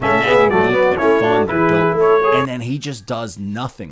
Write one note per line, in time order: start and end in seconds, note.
0.00 0.49 C#3
0.00 0.25 C#4
0.00 0.26 A4
0.00 0.49 E5
0.25 0.50 B3
0.25 0.49 G#4
0.49 1.00 F#3
0.49 0.72 A3
0.49 0.98 F#4
0.49 0.97 D5
0.72 0.96 B3
0.97 1.49 A3
0.97 1.22 C#4
0.97 1.22 E4
0.97 1.46 C#5
1.22 1.47 D4
1.22 1.47 F#4
1.47 1.93 E3
1.47 2.21 E4
1.47 1.97 G#4
1.47 1.97 B4
1.93 2.42 A3
1.93 2.21 A4
2.00 2.45 C#5
2.21 2.45 G#4
2.21 2.45 C#5